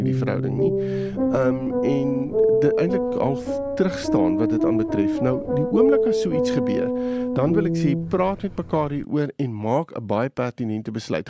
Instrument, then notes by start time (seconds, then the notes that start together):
tuba
0.00 C3
0.56 G3
1.16 C4
1.70 B3
2.31 A3
2.88 B3
3.45 C#4
4.03 D#4
4.58 E4
4.88 D#4
5.14 C#4
5.47 B3
5.72 A3
6.30 B3
7.46 E3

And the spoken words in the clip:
hierdie verhouding nie. Um en eintlik half terugstaan wat dit aanbetref. Nou die oomblik as so iets gebeur, dan wil ek sê praat met mekaar hieroor en maak 'n baie pertinente besluit.